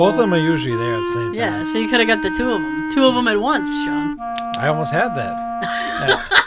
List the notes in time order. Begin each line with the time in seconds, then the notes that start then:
0.00 D#4
0.67 F4
1.36 D#4
3.48 D4
4.16 A#3